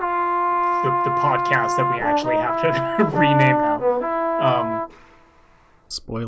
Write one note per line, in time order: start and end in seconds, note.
0.00 2.00 F4
2.02 2.23 D4
2.23 2.45 D#4
2.45 3.12 E4
3.14 3.79 D4
3.79 4.01 B3
4.01 4.89 E4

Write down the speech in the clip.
the the podcast that we actually have to rename now. Um, Spoilers.